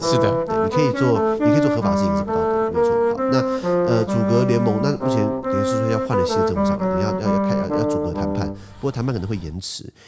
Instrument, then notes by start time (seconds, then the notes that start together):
bassoon
0.00 E3
0.47 A3
0.70 B3
0.92 C#4
1.13 A3
1.38 D4
1.80 G3
2.26 A3
2.73 A#3
3.15 C4
3.62 F3
4.06 G3
4.98 C3
5.42 C4
6.10 B3
6.27 A3
6.55 G3
6.78 F#3
7.23 G3
7.67 D3
8.12 G2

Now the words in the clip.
是的，对，你可以做，你可以做合法的事情，可是不道德，没有错。好，那呃，阻隔联盟，那目前等于是说要换了新的政府上来，等下要要开要要阻隔谈判，不过谈判可能会延迟，